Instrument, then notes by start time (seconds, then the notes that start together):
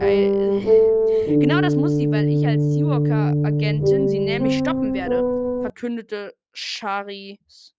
tuba
0.00 G3
0.65 A3
1.26 D3
3.81 G3
4.39 C4
5.06 B3